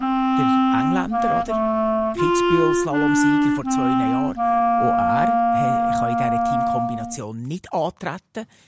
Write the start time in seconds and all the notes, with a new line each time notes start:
0.00 C4
1.09 A#3
1.46 A3
2.15 F4
2.88 D4
3.62 C4
4.33 A#3